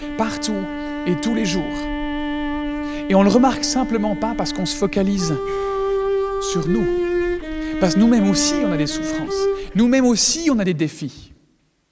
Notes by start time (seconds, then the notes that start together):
0.00 D4
5.18 G4
6.66 F4
7.41 D#4
8.16 D4
8.88 D#4
9.26 G4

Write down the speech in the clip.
Partout et tous les jours. Et on ne le remarque simplement pas parce qu'on se focalise sur nous. Parce que nous-mêmes aussi, on a des souffrances. Nous-mêmes aussi, on a des défis.